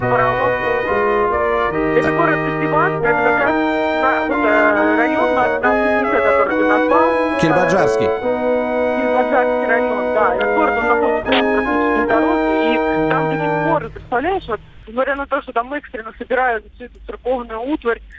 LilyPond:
<<
  \new Staff \with { instrumentName = "trumpet" } { \time 4/4 \tempo 4 = 139 dis''2. d''4 | dis''2. f''4 | g''2 f''4 fis''4~ | fis''4 gis''4 e''4 fis''4 |
gis''2 fis''2~ | fis''1 | f''4. dis''8 gis''2 | g''1 | }
  \new Staff \with { instrumentName = "horn" } { \time 4/4 b'2. ais'4~ | ais'1~ | ais'1 | b'8 cis''8 dis''4 cis''4 b'4~ |
b'4 cis''2 b'4~ | b'1~ | b'4 ais'4 gis'4 ais'4~ | ais'1 | }
  \new Staff \with { instrumentName = "trombone" } { \time 4/4 fis'2 f'2 | g'2. d'4 | dis'2 f'4 dis'4~ | dis'4 gis'2 fis'4 |
e'2. dis'4~ | dis'1~ | dis'4 d'4 dis'4 f'4 | dis'2. d'4 | }
  \new Staff \with { instrumentName = "tuba" } { \time 4/4 b,4 b8 ais8 gis4 ais4 | dis2. ais4 | dis'2 d'4 dis'4 | b8 ais8 c'4 cis'4 dis'4 |
e'8 dis'8 cis'8 b8 a4 b4~ | b2.~ b8 ais8 | gis4 ais4 c'4 d'4 | dis'2 dis2 | }
>>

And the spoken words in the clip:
Поролон. Это а... город Дадиванка, это как раз на, вот, э, район на, на букву который ты назвал. Кельбаджарский. Кильбаджарский район, да. Этот город, он находится прямо практически на дороге, и там до сих пор, представляешь, вот, несмотря на то, что там экстренно собирают всю эту церковную утварь,